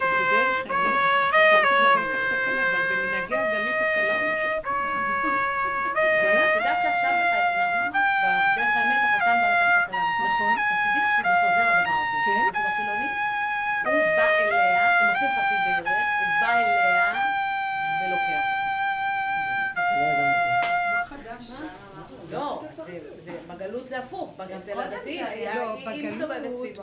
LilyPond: \new Staff \with { instrumentName = "trumpet" } { \time 4/4 \tempo 4 = 91 c''4 cis''4 dis''8 cis''8 c''4~ | c''4 dis''2 cis''4~ | cis''4 dis''4 f''2 | g''4 gis''4 f''4 ais''4 |
gis''4 f''4 ais''4 gis''4~ | gis''4 dis''4 f''4 g''4 | gis''4 f''4 g''2~ | g''2 f''2 | }